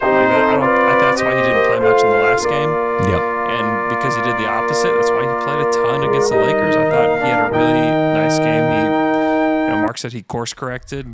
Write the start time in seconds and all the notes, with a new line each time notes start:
0.00 C4 D#4 G4 C5
0.32 A4
0.60 F4 B4 D5
1.16 G4 C5 D#5
1.52 A#3
1.80 A3 F4 F5
2.40 A#3 A#4 D5
6.02 G#3
6.30 G3 D#4 D#5
6.62 D#3
6.90 A#3 F5
7.20 D4
7.51 D#3 D#4 G5
8.68 D#4